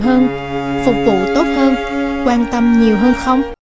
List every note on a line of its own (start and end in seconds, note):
0.00 1.20 C#3
0.00 3.54 C#4
0.00 2.35 G#4
0.00 2.37 F5
1.20 2.36 C#4
2.35 3.54 A#3
2.35 3.52 A#4
2.35 3.54 G5